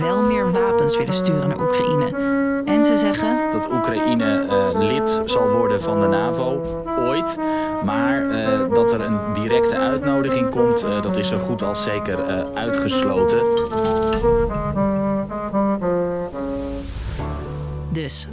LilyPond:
\new Staff \with { instrumentName = "bassoon" } { \time 4/4 \tempo 4 = 114 b4 ais4 fis4 b4 | cis'4 d'4 dis'4 e'8 dis'8 | cis'8 b8 a4 b4 e4~ | e4 e'4 dis'4 cis'4 |
c'8 ais8 gis4 ais8 c'8 cis'8 c'8 | ais8 gis8 fis4 gis4 cis4 | cis'8 c'8 ais4 a4 ais8 gis8 | g4 gis8 g8 f4 cis4 | }